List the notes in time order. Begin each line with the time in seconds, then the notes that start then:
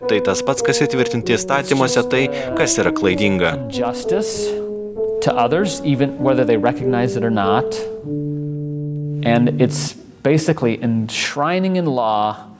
0.01 B3
0.58 A#3
1.23 F#3
1.84 B3
2.50 E4
2.78 D#4
3.11 C#4
3.73 B3
4.03 A3
4.33 G#3
4.95 A3
5.27 B3
5.58 C#4
6.17 D4
6.81 G3
7.42 A3
8.03 D3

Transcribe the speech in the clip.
Tai tas pats, kas įtvirtinti įstatymuose, tai kas yra klaidinga. And it's basically enshrining in law